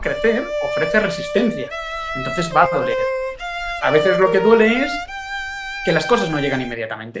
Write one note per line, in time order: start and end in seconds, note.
0.04 1.70 D5
1.70 2.50 E5
2.50 3.35 C5
3.39 3.81 F5
3.81 4.23 D5
4.23 4.65 A#4
4.65 5.07 F5
5.07 6.75 G5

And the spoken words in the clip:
Crecer ofrece resistencia. Entonces va a doler. A veces lo que duele es que las cosas no llegan inmediatamente.